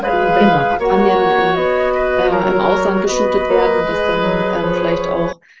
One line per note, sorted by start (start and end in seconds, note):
0.00 0.76 G#3
0.00 0.78 G#4
0.00 0.79 B4
0.00 0.80 F5
0.78 1.54 A#3
0.78 3.83 F#4
0.78 1.93 C#5
0.78 1.54 F#5
1.54 2.31 B3
1.54 2.30 D#5
1.94 2.31 B4
2.31 3.07 F#3
2.31 3.06 A#4
2.31 3.05 C#5
3.05 3.46 B3
3.05 5.33 B4
3.05 4.57 D#5
3.47 3.84 A#3
3.83 4.21 G#3
3.83 5.33 G#4
4.21 4.59 F#3
4.60 5.33 F3
4.60 5.33 C#5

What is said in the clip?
Ne? Wenn, wenn Genau. Kampagnen in, äh, im Ausland geshootet werden, dass dann ähm, vielleicht auch